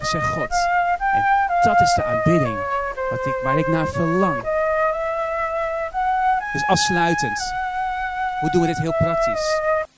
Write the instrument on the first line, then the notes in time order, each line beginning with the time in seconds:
flute
0.00 D#5
0.49 F5
0.99 G5
1.48 F5
1.97 D#5
2.45 C#5
2.96 C5
3.92 C#5
4.43 D#5
4.92 E5
5.91 F#5
6.39 G#5
7.38 F#5
8.86 E5
9.34 D#5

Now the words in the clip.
Zeg God. En dat is de aanbidding wat ik, waar ik naar verlang. Dus afsluitend. Hoe doen we dit heel praktisch?